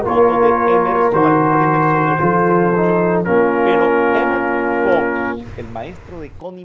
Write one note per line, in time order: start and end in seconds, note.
0.00 1.11 A#3
0.00 1.11 F4
0.00 2.14 A#4
0.07 1.12 C#5
1.11 2.18 D#3
1.11 2.19 F#4
1.11 3.24 C5
2.19 3.27 F3
2.19 2.72 F4
2.19 3.27 A4
2.76 3.25 D#4
3.24 5.41 A#3
3.24 5.39 C#4
3.24 5.41 F4
3.24 5.38 A#4